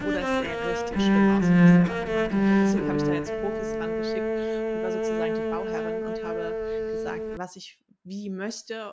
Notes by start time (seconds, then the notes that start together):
0.00 D4
0.21 C4
0.45 A#3
0.95 G3
1.40 F3
1.87 A#3
2.06 A3
2.31 G3
2.79 D3
3.25 A3